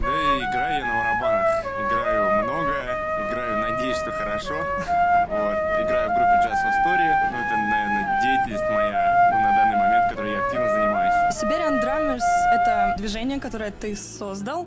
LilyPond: \new Staff \with { instrumentName = "flute" } { \time 4/4 \tempo 4 = 148 cis''4 fis''4 gis''4 e''4 | cis''4 dis''4 cis''4 dis''4~ | dis''2. cis''4 | f''4 dis''2 f''4 |
g''2 gis''2 | g''4 dis''4 f''4 g''4 | f''4 cis''4 dis''4 f''4 | dis''2 f''2 | }